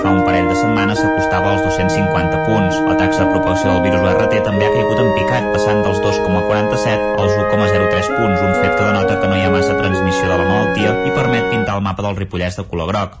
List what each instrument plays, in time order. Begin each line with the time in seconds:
0.00 tuba D4, horn A#4, trumpet F5
0.06 trombone F4
0.93 trombone D#4, tuba D#4, trumpet G5
1.82 tuba D#3
2.70 tuba D#4
3.16 tuba D4
3.62 tuba C4, horn C5
4.05 tuba A#3
4.50 tuba G#3, horn C#5, trumpet A#5
4.95 tuba G3
5.38 tuba G#3, horn C5, trumpet G#5
5.85 horn A#4
6.29 horn C5
7.20 trombone G#4, trumpet D#5
8.07 tuba C#4, horn C#5, trumpet F5
8.54 tuba B3
8.97 tuba A#3, trombone C#4, trumpet F#5
9.43 tuba G#3
9.89 tuba F#3, horn B4, trumpet G#5
10.31 tuba F3
10.79 tuba F#3, horn A#4, trumpet F#5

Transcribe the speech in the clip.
fa un parell de setmanes s'acostava als 250 punts. La taxa de propagació del virus URT també ha caigut en picat, passant dels 2,47 als 1,03 punts, un fet que denota que no hi ha massa transmissió de la malaltia i permet pintar el mapa del Ripollès de color groc.